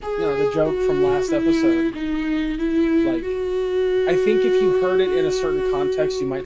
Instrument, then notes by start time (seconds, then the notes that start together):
viola
0.02 G#4
0.65 F#4
1.27 E4
1.94 D#4
2.58 E4
3.22 F#4